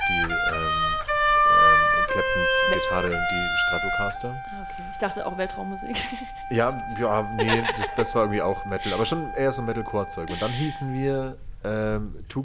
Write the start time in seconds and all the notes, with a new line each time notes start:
0.00 G5
0.29 F5
0.52 D#5
1.07 D5
2.08 C5
3.11 F5
4.13 G5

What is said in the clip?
die ähm, ähm, Claptons Gitarre, die Stratocaster. Ah, okay. Ich dachte auch Weltraummusik. Ja, ja, nee, das, das war irgendwie auch Metal, aber schon eher so Metalcore-Zeug. Und dann hießen wir ähm, Two